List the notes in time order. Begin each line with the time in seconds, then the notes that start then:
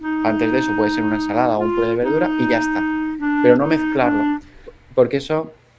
0.00 D#4
1.57 F4
2.01 D#4
3.17 D4
3.59 D#4
3.98 D4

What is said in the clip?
Antes de eso puede ser una ensalada o un puré de verdura y ya está. Pero no mezclarlo, porque eso